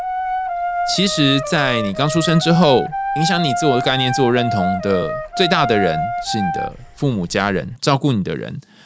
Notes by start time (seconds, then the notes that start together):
0.00 F#5
0.48 F5
0.95 D#5
1.42 D5
1.93 D#5
2.39 F#5
2.91 G5
3.36 F5
3.83 G5
4.34 F5
4.79 D#5
5.31 F5
6.24 G5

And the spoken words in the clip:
其实，在你刚出生之后。影响你自我概念、自我认同的最大的人是你的父母、家人、照顾你的人。